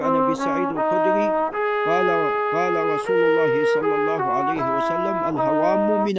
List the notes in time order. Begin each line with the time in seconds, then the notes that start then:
0.00 C4
0.37 C#4
0.76 D#4
1.53 G#4
3.05 A#4
3.81 G#4
4.18 F#4
4.57 E4
5.36 D#4